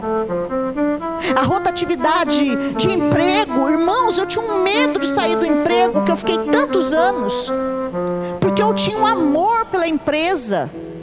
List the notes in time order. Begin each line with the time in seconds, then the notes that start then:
0.00 A3
0.27 F3
0.48 C4
0.75 D4
0.99 E4
1.26 C4
1.48 F4
1.98 E4
2.25 D4
2.45 C#4
2.74 A3
2.96 D4
3.47 E4
3.97 F4
4.46 E4
4.73 D4
4.95 C#4
5.19 A3
5.45 D4
5.68 A#3
5.92 G3
6.22 A3
6.44 D4
6.67 C4
6.94 B3
7.46 C4
7.91 F3
8.42 G3
8.94 C3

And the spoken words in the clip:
A rotatividade de emprego. Irmãos, eu tinha um medo de sair do emprego que eu fiquei tantos anos. Porque eu tinha um amor pela empresa.